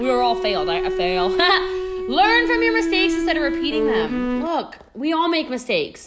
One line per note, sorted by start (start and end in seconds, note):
0.00 2.22 F#4
2.23 3.71 E4
3.71 4.08 A3
4.08 4.45 B3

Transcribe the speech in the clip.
We are all failed. I, I fail. learn from your mistakes instead of repeating them. Look, we all make mistakes.